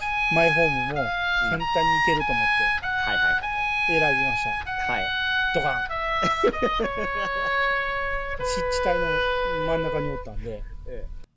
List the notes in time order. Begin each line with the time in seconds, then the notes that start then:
0.00 G#5
0.95 F5
1.59 A#5
2.19 G#5
2.82 F#5
3.41 G#5
4.66 F#5
5.89 E5
6.52 D#5
6.82 C#5
8.38 B4